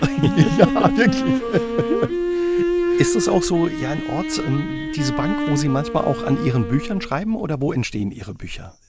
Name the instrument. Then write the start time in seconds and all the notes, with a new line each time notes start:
viola
0.00 C#4
1.03 C4
1.40 A#3
2.09 F4
3.55 D#4
4.97 D4
5.65 A#3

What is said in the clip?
ja, wirklich. Ist es auch so, ja, ein Ort, ähm, diese Bank, wo Sie manchmal auch an Ihren Büchern schreiben oder wo entstehen Ihre Bücher?